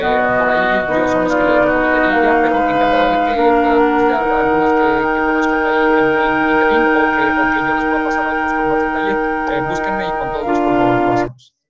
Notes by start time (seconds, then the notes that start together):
0.00 B2 B3 F#4 D#5
0.86 B3 D#4
1.28 F4 D5
1.66 F#4 D#5
2.10 A#3 F5
2.52 G#3 B4
3.34 A#3 D4 A#4
3.75 F#5
4.19 D#3 D#4
5.02 G5
9.63 D#4
10.41 D4 F4 F5